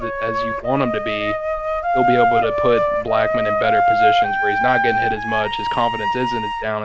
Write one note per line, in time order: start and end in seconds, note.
0.00 0.61 C#5
0.63 1.82 D#5
1.82 2.42 F5
2.42 3.02 D5
3.06 3.63 D#5
3.63 4.23 F5
4.23 5.14 G5
5.15 5.43 G#5
5.43 6.64 A#5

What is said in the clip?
the, as you want them to be, he'll be able to put Blackman in better positions where he's not getting hit as much, his confidence isn't as down